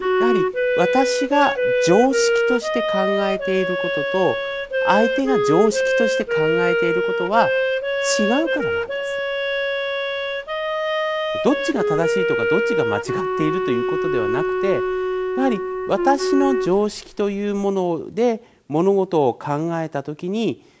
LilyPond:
\new Staff \with { instrumentName = "clarinet" } { \time 4/4 \tempo 4 = 115 fis'4 b'4. cis''8 b'4 | ais'4 dis''4. cis''4.~ | cis''4 c''4 gis'4 c''4 | ais'2 c''4 cis''4~ |
cis''16 c''16 ais'8 cis''2. | dis''2 cis''8 gis'8 ais'4~ | ais'4 fis'2.~ | fis'2~ fis'8 f'8 fis'4 | }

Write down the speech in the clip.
やはり私が常識として考えていることと相手が常識として考えていることは違うからなんです。どっちが正しいとかどっちが間違っているということではなくてやはり私の常識というもので物事を考えた時に